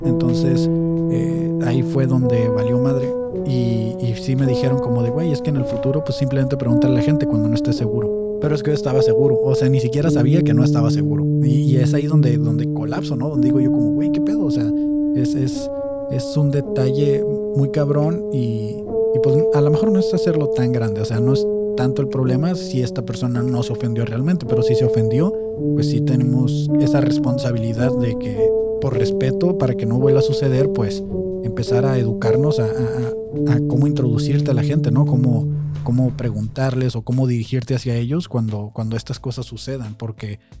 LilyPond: \new Staff \with { instrumentName = "tuba" } { \time 4/4 \tempo 4 = 54 e2 b4 fis4 | b4 cis'4 d'4 gis4 | a4 d2. | d'2 cis'4 gis4~ |
gis4 a2 gis4 | fis4 gis4 a4 d4 | d'8 cis'8 b8 a8 g4 a8 g8 | fis8 g8 a4 d2 | }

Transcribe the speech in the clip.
Entonces, eh, ahí fue donde valió madre. Y, sí me dijeron como de, güey, es que en el futuro, pues simplemente pregúntale a la gente cuando no esté seguro. Pero es que yo estaba seguro, o sea, ni siquiera sabía que no estaba seguro. Y, es ahí donde, donde colapso, ¿no? Donde digo yo como, güey, ¿qué pedo? O sea, es, es, es un detalle muy cabrón y, y pues a lo mejor no es hacerlo tan grande, o sea, no es tanto el problema si esta persona no se ofendió realmente, pero si se ofendió, pues sí tenemos esa responsabilidad de que por respeto, para que no vuelva a suceder, pues empezar a educarnos a, cómo introducirte a la gente, ¿no? Cómo, cómo preguntarles o cómo dirigirte hacia ellos cuando, cuando estas cosas sucedan, porque